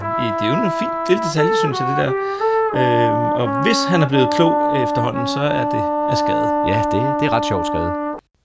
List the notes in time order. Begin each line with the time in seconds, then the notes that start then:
0.00 E4
1.36 A4
1.71 F#4
2.06 G4
2.39 A4
2.73 D4
3.43 C#4
4.11 D4
5.11 C#4
5.45 D4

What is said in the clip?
det er jo en fin lille detalje, synes jeg, det der. Øh, og hvis han er blevet klog efterhånden, så er det af skade. Ja, det, det er ret sjovt skrevet.